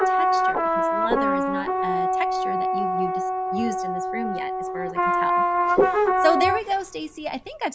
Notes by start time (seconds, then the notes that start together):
0.00 F#4
0.56 E4
1.13 C#4
1.65 F#4
4.95 F4
5.80 F#4
5.93 G#4
6.07 F#4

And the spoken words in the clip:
texture because leather is not a texture that you've used in this room yet, as far as I can tell. So there we go, Stacey. I think I've